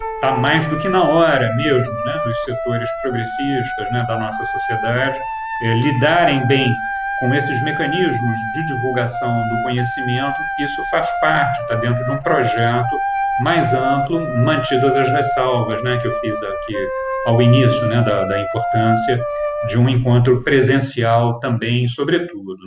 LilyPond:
\new Staff \with { instrumentName = "flute" } { \time 4/4 \tempo 4 = 97 a'4 d''4 e''4 d''4 | e''4 fis''2 g''4 | a''2 g''2~ | g''2~ g''8. f''4 g''16~ |
g''4.~ g''16 f''4 d''8 dis''8 f''16~ | f''8. g''4 f''4 dis''4 f''16~ | f''4 d''2 c''4 | d''4 e''4 f''4 d''4 | }